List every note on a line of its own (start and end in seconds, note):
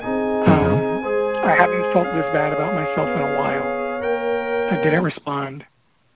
0.00 1.04 C4
0.00 1.02 D#4
0.00 1.01 G#4
0.00 2.00 G#5
1.01 2.03 G#3
1.01 4.00 G#4
1.01 2.01 C5
2.02 3.03 C#4
2.02 5.02 C#5
2.02 4.01 F5
3.03 4.03 B3
4.00 5.02 A#3
4.00 5.00 A#4
4.00 5.01 G5